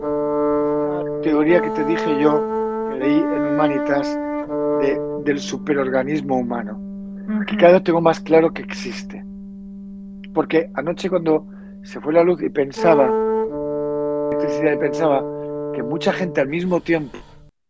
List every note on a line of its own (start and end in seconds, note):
0.00 1.47 D3
1.47 2.97 A3
2.99 4.47 D4
4.47 5.21 D3
5.21 12.71 G3
12.75 13.47 A3
13.47 16.47 D3